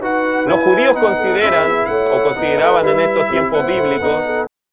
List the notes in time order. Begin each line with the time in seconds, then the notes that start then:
0.00 D#4 F#4 B4 F#5
0.46 E4 G#5
0.93 B3 D#4 F#5
1.17 A4
1.41 C#4 E4 G#4 E5
1.64 B3
1.86 A3 C#5 F#5
2.34 B3 D#4 B4
2.61 A3
2.81 G3 E4 E5
3.28 C4 G4
3.52 B3 C5 F#5
3.76 A3
3.99 B3 D#4 B4
4.25 A4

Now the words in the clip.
Los judíos consideran o consideraban en estos tiempos bíblicos